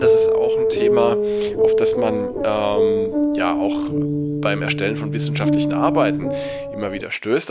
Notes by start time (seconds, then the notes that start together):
0.00 A3
0.74 G#3
1.56 A3
1.94 B3
2.37 C#4
2.73 A3
3.12 D4
3.88 D3
5.42 D4
6.22 C#4